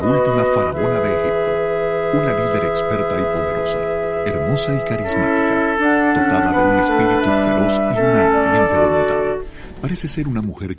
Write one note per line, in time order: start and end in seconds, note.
0.00 0.71 B3
0.00 0.73 F#4
0.00 5.03 B4
0.00 0.72 D#5
0.71 5.04 E3
0.71 5.07 G#4
0.71 5.79 E5
5.03 5.77 C#4
5.03 6.47 A4
5.09 5.77 E4
5.77 7.94 D4
5.77 6.14 D4
5.77 7.20 F#5
6.14 6.51 C#4
6.52 6.87 B3
6.52 7.95 B4
6.87 7.23 A3
7.20 7.95 G3
7.20 8.29 E5
7.95 8.66 A3
7.95 8.69 C#4
7.95 9.39 A4
8.32 9.40 D5
8.66 9.38 D3
8.66 9.44 F#4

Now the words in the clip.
última faraona de Egipto, una líder experta y poderosa, hermosa y carismática, dotada de un espíritu feroz y una ardiente voluntad. Parece ser una mujer